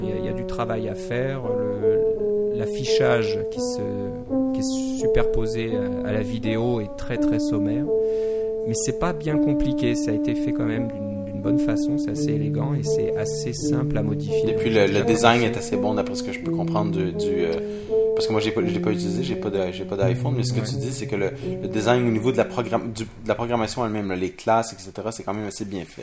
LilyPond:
\new Staff \with { instrumentName = "tuba" } { \time 4/4 \tempo 4 = 84 fis2 b8 a8 gis4 | a4 b4 c'4 a4 | b4 cis'4 d'4 a4~ | a4 d'2 cis'4 |
d'4 d4 a4 d4 | a4 ais4 b4 e4 | gis4 a4 f4 fis4 | b,4 cis4 fis2 | }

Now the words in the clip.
Il y a, il y a du travail à faire. L'affichage qui se qui est superposé à, à la vidéo est très très sommaire. Mais c'est pas bien compliqué. Ça a été fait quand même d'une bonne façon. C'est assez élégant et c'est assez simple à modifier. Et puis le, design est assez bon d'après ce que je peux comprendre du, du, euh, parce que moi j'ai pas l'ai pas utilisé, j'ai pas j'ai pas d'iPhone, mais ce que Ouais. tu dis c'est que le, le design au niveau de la programme du- de la programmation elle-même, les classes etc, c'est quand même assez bien fait.